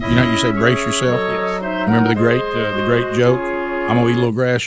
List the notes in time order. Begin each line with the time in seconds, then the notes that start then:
0.00 C#4 E4 D#5 E5
0.54 G#4 C#5
1.06 F#3 A4 D#5
1.60 D#4 C5 E5
1.87 A#4 F#5
2.14 G#3 G#4 C5 D#5
2.69 F#4
3.20 C#3 F4 G#4 C#5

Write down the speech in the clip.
You know, how you say brace yourself. Yes. You remember the great uh, the great joke? I'm gonna eat a little grass.